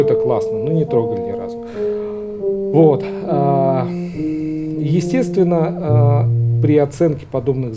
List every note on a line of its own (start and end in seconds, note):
0.00 0.87 A3
0.87 1.73 A#3
1.73 2.38 G#3
2.39 3.26 G3
3.26 4.13 F3
4.14 4.98 D#3
4.98 5.85 F3
5.87 6.74 A#2